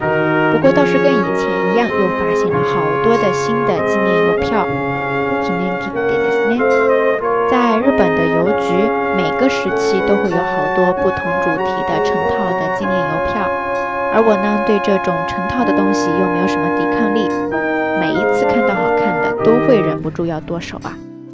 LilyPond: <<
  \new Staff \with { instrumentName = "trumpet" } { \time 4/4 \tempo 4 = 96 ais'4 cis''4 dis''2 | cis''2 dis''4 f''4~ | f''4. fis''4 f''8 dis''8 cis''8~ | cis''8 dis''4 f''2 fis''8~ |
fis''8 a''4 gis''4 ais''4.~ | ais''8 gis''2.~ gis''8~ | gis''1 | g''4 f''2 dis''4 | }
  \new Staff \with { instrumentName = "horn" } { \time 4/4 fis'4 gis'4 ais'4 gis'4~ | gis'1~ | gis'4. ais'4 c''4 ais'8~ | ais'8 gis'2. a'8 |
b'8 cis''2.~ cis''8~ | cis''1~ | cis''4 ais'2.~ | ais'4 c''4 ais'2 | }
  \new Staff \with { instrumentName = "trombone" } { \time 4/4 dis'4 cis'2 c'4 | f'2 c'4 cis'4~ | cis'2~ cis'8 c'4 f'8~ | f'8 dis'4 cis'2~ cis'8~ |
cis'8 fis'4. f'8 fis'4.~ | fis'8 f'2.~ f'8~ | f'1 | dis'4. d'16 c'16 d'4 g'4 | }
  \new Staff \with { instrumentName = "tuba" } { \time 4/4 dis4 f4 fis4 gis4 | cis2 gis4 cis'8 cis8~ | cis8 cis'4 ais4 a4 ais8~ | ais8 c'4 cis'2 a8 |
gis8 fis4 cis'4 fis8 gis8 ais8 | fis8 cis'2.~ cis'8~ | cis'4 d'2. | dis'4 gis4 ais4 dis4 | }
>>